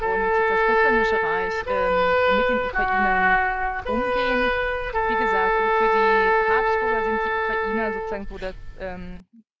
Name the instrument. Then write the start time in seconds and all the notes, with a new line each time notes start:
oboe
0.00 A4
1.66 B4
2.73 F#4
3.85 B4
4.93 A4